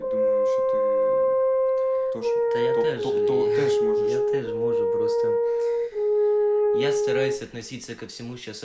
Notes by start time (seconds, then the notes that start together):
0.00 C5
2.21 A#4
2.95 G#4
4.44 A#4
5.92 G#4